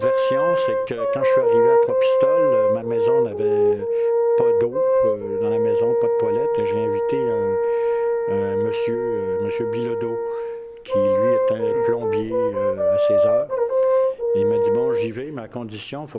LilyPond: \new Staff \with { instrumentName = "horn" } { \time 4/4 \tempo 4 = 127 c''2 cis''8 c''8 ais'4 | c''2 ais'4 gis'4 | ais'2 c''4 ais'4~ | ais'1~ |
ais'1~ | ais'2. c''4~ | c''8 ais'4 a'8 b'8 c''8 d''4~ | d''8 c''16 ais'16 c''4 ais'2 | }